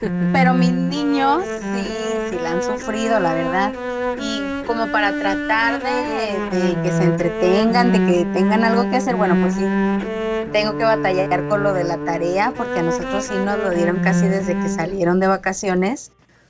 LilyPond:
\new Staff \with { instrumentName = "cello" } { \time 4/4 \tempo 4 = 129 f2 ais4 a8 g8 | a4 b4 c'2 | b4 cis'4 d'2 | cis'8 b8 a8 gis8 fis8 e4 a8~ |
a8 fis4 g2 fis8~ | fis8 g4 a4 d4.~ | d2. b4 | c'8 b8 a8 g8 f4 g4 | }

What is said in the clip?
Pero mis niños sí, sí la han sufrido, la verdad. Y como para tratar de, de que se entretengan, de que tengan algo que hacer, bueno, pues sí, tengo que batallar con lo de la tarea, porque a nosotros sí nos lo dieron casi desde que salieron de vacaciones.